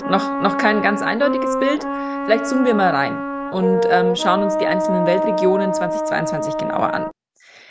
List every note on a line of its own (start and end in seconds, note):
0.00 1.19 C#4
1.19 1.78 C4
1.79 3.57 C#4
3.58 4.18 A#3
4.18 7.11 D#4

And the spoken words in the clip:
Noch, noch kein ganz eindeutiges Bild. Vielleicht zoomen wir mal rein und ähm, schauen uns die einzelnen Weltregionen 2022 genauer an.